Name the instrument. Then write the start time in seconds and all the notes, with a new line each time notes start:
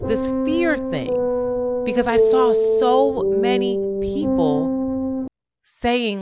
tuba
0.02 C4
1.05 B3
2.08 A3
3.17 G3
4.21 C4